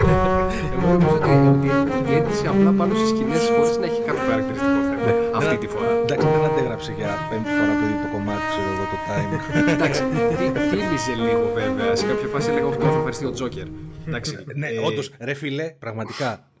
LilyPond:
\new Staff \with { instrumentName = "double bass" } { \time 4/4 \tempo 4 = 145 fis2 f8 dis8 cis4 | cis'8 c'8 ais8 gis8 g4 a4 | ais2 c'4 cis'4 | ais4 gis4 ais4 dis4~ |
dis4 dis'4 d'2 | dis'2. d'4 | c'8 ais8 c'8 d'8 dis'4 ais4 | c'8 ais8 gis4 ais4 dis4 | }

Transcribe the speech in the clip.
Εγώ νομίζω ότι, ε, ότι, ότι έντυσε απλά πάνω στις σκηνές χωρίς να έχει κάποιο χαρακτηριστικό θέμα αυτή Δεν- τη φορά. Εντάξει, δεν αντέγραψε για πέμπτη φορά το ίδιο το κομμάτι, ξέρω εγώ, το time. Εντάξει, θύ- θύμιζε λίγο βέβαια. Σε κάποια φάση έλεγα ότι τώρα θα εμφανιστεί ο Τζόκερ. Εντάξει, ναι, ε, όντως, ρε φίλε, πραγματικά.